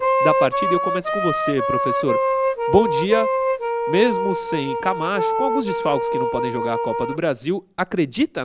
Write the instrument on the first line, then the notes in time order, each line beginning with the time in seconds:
saxophone
0.00 C5
0.49 C#5
1.04 D#5
1.55 C#5
2.04 C5
2.55 A#4
3.08 C5
3.58 A#4
5.12 A4
5.63 A#4